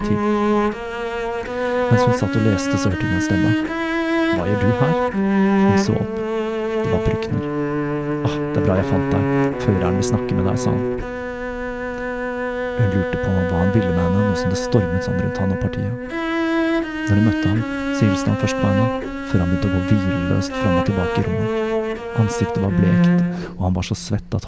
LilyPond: \new Staff \with { instrumentName = "cello" } { \time 4/4 \tempo 4 = 82 gis4 ais4 b4 cis'4 | dis'4 e'4 b4 g4 | a2 d2 | cis4 b,2 b4~ |
b1~ | b2 e'4 dis'4 | cis'4 c'4 cis'2 | c'8 ais8 a4 ais4 f4 | }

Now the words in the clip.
tid. Mens hun satt og leste, så hørte hun en stemme. Hva gjør du her? Hun så opp. Det var Brückner. Åh, det er bra jeg fant deg, føreren vil snakke med deg, sa han. Hun lurte på hva han ville med henne nå som det stormet sånn rundt han og partiet. Når jeg møtte ham, så hilste han først på henne, før han begynte å gå hvileløst fram og tilbake i rommet. Ansiktet var blekt, og han var så svett at